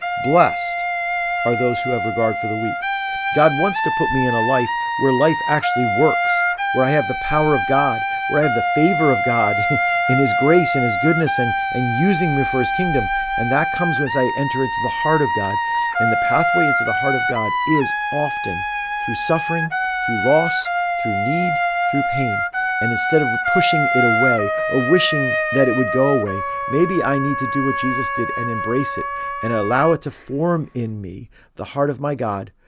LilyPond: \new Staff \with { instrumentName = "trumpet" } { \time 4/4 \tempo 4 = 64 f''2. g''4 | a''4 ais''4 f''4 g''4~ | g''4 f''2. | g''2. ais''4~ |
ais''4 f''4 fis''8 b''8 gis''4~ | gis''4 fis''4 f''2 | fis''4 f''4 dis''2 | cis''1 | }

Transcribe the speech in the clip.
blessed are those who have regard for the weak. God wants to put me in a life where life actually works, where I have the power of God, where I have the favor of God in His grace and His goodness and, and using me for His kingdom. And that comes as I enter into the heart of God. And the pathway into the heart of God is often through suffering, through loss, through need, through pain. And instead of pushing it away or wishing that it would go away, maybe I need to do what Jesus did and embrace it and allow it to form in me the heart of my God